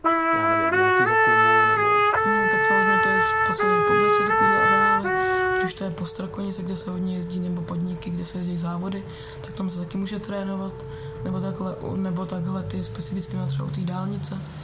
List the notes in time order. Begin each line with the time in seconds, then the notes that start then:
0.04 E4
0.72 F#4
1.05 A4
1.77 G#4
2.15 A4
3.58 G#4
4.28 A4
5.03 F#4
5.69 A4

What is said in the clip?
já nevím, nějakého klubu nebo... Mm, tak samozřejmě to je po celé republice takovýhle areály, ať už to je Postrakonice, kde se hodně jezdí, nebo podniky, kde se jezdí závody, tak tam se taky může trénovat, nebo takhle, nebo takhle ty specificky na třeba té dálnice,